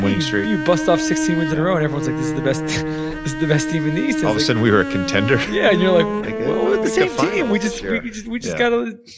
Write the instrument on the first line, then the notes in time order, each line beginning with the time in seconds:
cello
0.00 D#4
1.56 D#3
3.12 D#4
4.66 C#4
5.45 G#3
6.26 A3
7.02 A#3